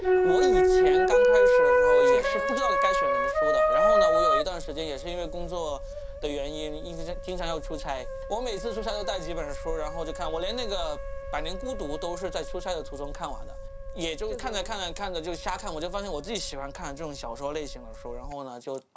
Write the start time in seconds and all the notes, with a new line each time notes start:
0.00 F#4
1.10 B4
2.22 C#5
3.33 D#5
4.41 C#5